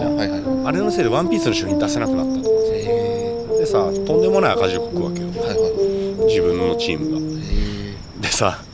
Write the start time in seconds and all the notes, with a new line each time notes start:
0.00 D4
0.44 C4
0.81 F4
1.23 E4
1.66 D4
2.03 C4
2.43 A3
2.85 A#3
3.48 A3
3.68 G3
4.10 A3
4.53 A#3
4.92 F3
5.35 A#3
5.53 A3
5.75 G3
6.17 A3
6.58 A#3
6.96 D#3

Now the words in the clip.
いはいはい。あれのせいでワンピースの商品出せなくなったとかでさとんでもない赤字を書くわけよ。はいはいはい。自分のチームが。でさ